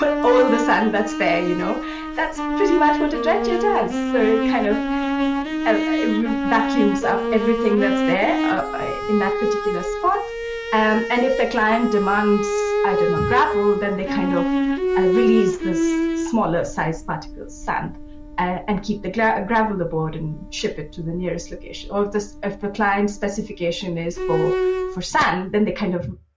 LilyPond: \new Staff \with { instrumentName = "viola" } { \time 4/4 \tempo 4 = 77 d'4 dis'2 d'4 | ais4 c'4 cis'4 dis'4 | cis'4 ais4 c'8 dis'8 gis'4~ | gis'4 ais'2 gis'4~ |
gis'2 cis'4 fis'4 | e'4 d'2.~ | d'1~ | d'2. fis'4 | }